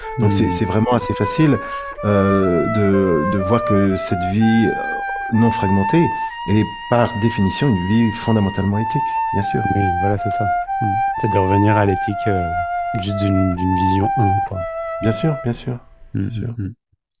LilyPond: \new Staff \with { instrumentName = "flute" } { \time 4/4 \tempo 4 = 124 a'2 b'4 cis''4 | d''4 e''4 c''4 d''4 | e''8 f''8 g''2 a''4~ | a''4 ais''2.~ |
ais''2 a''4. g''8~ | g''4 f''4 g''4 a''4~ | a''8 g''8 f''2 e''4 | a''4 g''4 e''2 | }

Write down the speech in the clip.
Donc c'est mmh. vraiment assez facile euh, de, de voir que cette vie, non fragmentée et par définition une vie fondamentalement éthique, bien sûr. Oui, voilà, c'est ça. Mmh. C'est de revenir à l'éthique juste d'une vision 1, quoi. Bien sûr, bien sûr. Bien sûr.